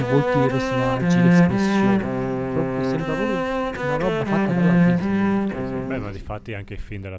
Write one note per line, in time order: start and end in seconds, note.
0.00 0.50 B3
0.50 1.00 C4
1.00 1.50 F3
1.50 2.00 G3
2.02 2.99 C3
2.99 3.74 C4
3.75 4.00 B3
4.02 4.26 A3
4.26 4.48 G3
4.48 4.98 F3
5.00 5.50 G3
5.53 6.03 C3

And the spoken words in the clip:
i volti dei personaggi, l'espressione, proprio- sembra proprio una roba fatta dalla Disney. Sì, sì. Beh, ma di fatti anche i film della